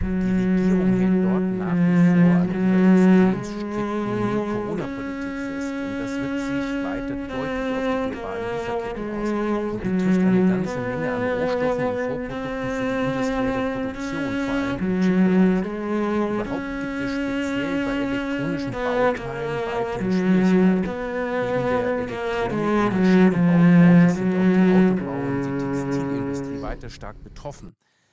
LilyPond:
\new Staff \with { instrumentName = "cello" } { \time 4/4 \tempo 4 = 72 fis2 f4 fis4 | gis4.~ gis16 cis'2~ cis'16~ | cis'8. c'4 ais4 gis4 fis16~ | fis8. b2 c'4~ c'16~ |
c'8. cis'4 fis4 gis4 cis'16~ | cis'2~ cis'8 b8 ais4 | fis4 b4. ais8 gis8 fis8 | f4 fis4 cis2 | }